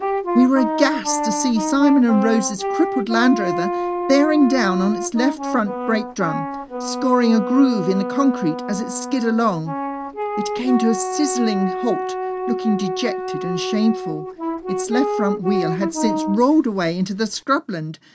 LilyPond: \new Staff \with { instrumentName = "saxophone" } { \time 4/4 \tempo 4 = 117 g'8 f'8 dis'4 d'4 dis'8 d'8 | c'4 g'4 f'2~ | f'2 dis'8 cis'8 b4 | cis'4 b2.~ |
b2~ b8. cis'4 gis'16~ | gis'8. fis'2.~ fis'16~ | fis'1 | e'8 fis'8 gis'4 fis'8. e'16 dis'4 | }